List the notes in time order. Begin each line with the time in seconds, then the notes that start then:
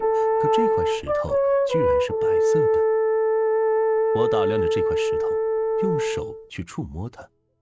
0.00 A4
1.06 D5
1.28 C#5
1.69 B4
2.09 A4